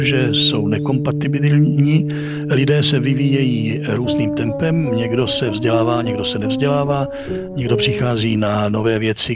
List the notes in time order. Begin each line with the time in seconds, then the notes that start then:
0.00 D3
4.05 D4
4.45 C#4
4.83 B3
5.24 C#4
5.46 D#4
5.66 E4
6.04 B3
6.42 C4
6.86 C#4
7.27 F#3
7.65 G#3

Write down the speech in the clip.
že jsou nekompatibilní, lidé se vyvíjejí různým tempem, někdo se vzdělává, někdo se nevzdělává, někdo přichází na nové věci,